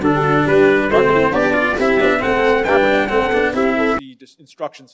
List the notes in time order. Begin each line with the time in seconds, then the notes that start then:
0.00 D3 D4 F#4 A4
0.14 G4
0.22 F#4
0.43 G3 G4 B4
0.90 A3 C4 F#4 C5
1.14 E4
1.30 B3 D4 G4 D5
1.53 F4
1.75 C4 E4 G4 E5
2.00 B3 D4
2.19 A3 C4 A4 F#5
2.63 G3 D4 B4 G5
3.07 A3 C4 A4 F#5
3.31 B3 D4
3.53 C4 E4 G4 E5
3.77 A4